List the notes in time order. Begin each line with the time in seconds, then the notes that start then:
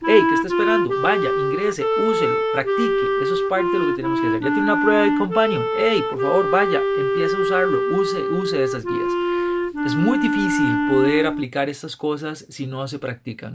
0.01 E4
0.46 F4
0.87 G4
1.78 A4
2.64 G4
3.54 F4
3.99 E4
4.39 D4
5.28 A4
6.16 G4
8.83 F4
9.72 D4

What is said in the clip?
Hey, ¿qué está esperando? Vaya, ingrese, úselo, practique. Eso es parte de lo que tenemos que hacer. Ya tiene una prueba de Companion. Hey, por favor, vaya, empiece a usarlo. Use, use esas guías. Es muy difícil poder aplicar estas cosas si no se practican.